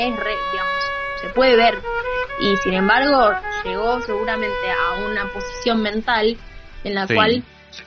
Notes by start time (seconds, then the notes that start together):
0.00 C#5
1.34 B4
1.83 A#4
2.03 B4
2.28 C#5
2.73 G#4
3.17 F#4
3.42 G#4
3.64 A#4
4.07 B4